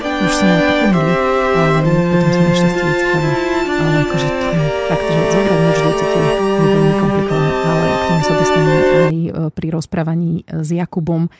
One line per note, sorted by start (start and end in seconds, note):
0.00 0.92 B3
0.00 0.92 D4
0.00 0.90 D5
0.00 0.93 G5
0.90 1.83 C4
0.90 1.83 G4
0.90 3.63 C5
0.90 1.84 E5
1.83 2.74 F3
1.83 4.55 F4
1.83 4.57 A5
2.74 3.20 F4
3.21 3.65 E4
3.65 4.09 D4
3.65 7.27 D5
4.09 4.55 C4
4.55 5.00 A#3
4.55 8.18 G4
4.55 7.29 A#5
5.00 5.45 A3
5.48 5.91 A#3
5.91 6.37 A3
6.37 7.28 G3
7.27 8.20 C4
7.27 8.18 D#5
7.27 9.10 A5
8.20 9.10 D4
8.20 9.10 F#4
8.20 8.65 D5
8.65 9.10 C5